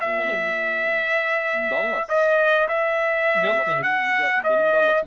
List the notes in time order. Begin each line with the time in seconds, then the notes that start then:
0.00 E5
2.08 D#5
2.68 E5
3.82 F#5
4.43 D#5